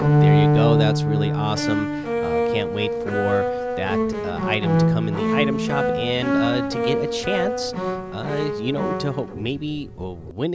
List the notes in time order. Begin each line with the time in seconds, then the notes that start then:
0.00 D3
1.56 D4
2.04 A#3
3.09 B3
3.88 A3
4.12 G#3
4.38 F#3
4.63 E3
5.18 A3
5.68 B3
6.20 C#4
6.71 A#3
7.23 B3
7.74 F#3
8.26 G#3
8.77 F#3